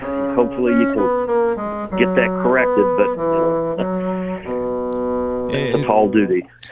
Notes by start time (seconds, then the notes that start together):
0.00 C#3
0.65 C#4
0.96 B3
1.26 A#3
1.56 G#3
1.90 F#3
2.54 B3
3.16 E3
3.76 F#3
4.44 B2